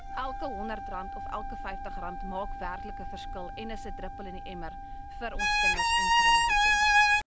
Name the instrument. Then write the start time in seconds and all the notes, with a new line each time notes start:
violin
0.00 G5
5.39 G#5
5.77 A#5
6.49 G#5